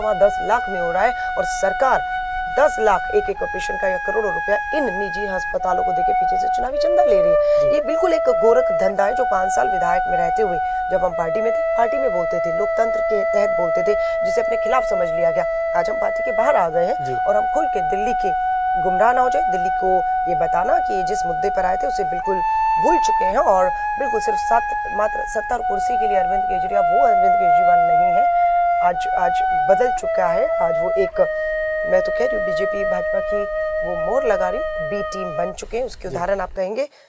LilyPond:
\new Staff \with { instrumentName = "flute" } { \time 4/4 \tempo 4 = 54 fis''2. gis''4~ | gis''4 fis''4 d''4 e''4 | fis''2 e''2~ | e''2. fis''4~ |
fis''1 | a''4 gis''2 fis''4 | f''2 fis''4 e''4 | dis''1 | }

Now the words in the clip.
है वहाँ दस लाख में हो रहा है और सरकार दस लाख एक एक ऑपरेशन का या करोड़ों रुपया इन निजी अस्पतालों को देके पीछे से चुनावी चंदा ले रही है। ये बिल्कुल एक गोरख धंधा है जो पाँच साल विधायक में रहते हुए जब हम पार्टी में थे पार्टी में बोलते थे लोकतंत्र के तहत बोलते थे जिसे अपने खिलाफ समझ लिया गया। आज हम पार्टी के बाहर आ गए हैं और हम खुल के दिल्ली के गुमराह ना हो जाए। दिल्ली को ये बताना कि जिस मुद्दे पर आए थे उसे बिल्कुल भूल चुके हैं और बिल्कुल सिर्फ़ सात मात्र सत्तर कुर्सी के लिए अरविंद केजरीवाल वो अरविंद केजरीवाल नहीं है। आज आज बदल चुका है। आज वो एक मैं तो कह रही हूँ बीजेपी भाजपा की वो मोर लगा रही हूँ बी टीम बन चुके हैं उसके उदाहरण आप कहेंगे